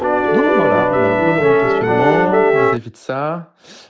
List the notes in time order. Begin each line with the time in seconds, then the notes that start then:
0.00 B3 D4 F#4 D5
0.25 A3
0.45 G3 B4
0.73 F#3
0.91 G3 E5
1.18 E3
1.36 A3 C#4 A4
1.63 G3
1.82 F#3 D4 F#5
2.04 G3
2.29 A3 G4 E5
2.53 C#4